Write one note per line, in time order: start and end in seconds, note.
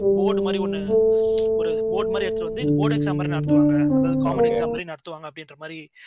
0.00 0.87 G3
0.87 2.60 A3
2.60 3.47 D3
3.47 3.89 D4
3.89 4.32 C4
4.36 4.79 A#3